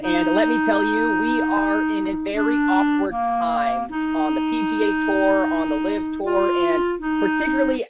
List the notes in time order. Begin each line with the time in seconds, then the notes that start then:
0.00 D#4
2.32 D4
3.09 A#3
3.89 D#4
6.23 F4
6.98 D#4